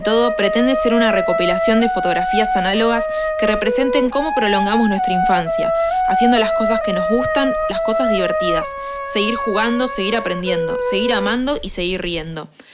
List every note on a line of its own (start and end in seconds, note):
0.00 0.89 D#5
0.89 1.79 E5
1.79 2.70 F#5
2.71 3.62 D#5
3.62 4.08 B4
4.10 4.96 G#5
4.96 5.41 F#5
5.45 5.90 E5
5.90 6.35 F#5
6.35 6.80 E5
6.80 7.71 D#5
7.72 8.17 E5
8.17 8.61 D#5
8.61 10.43 C#5
10.44 11.35 B4